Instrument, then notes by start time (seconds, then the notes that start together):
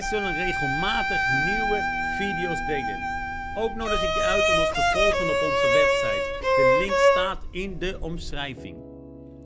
violin
0.00 G5
3.85 D#5
4.74 F5
4.94 D#5
5.12 C#5
6.42 C5
6.88 C#5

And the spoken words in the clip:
zullen regelmatig nieuwe video's delen. Ook nodig ik je uit om ons te volgen op onze website. De link staat in de omschrijving.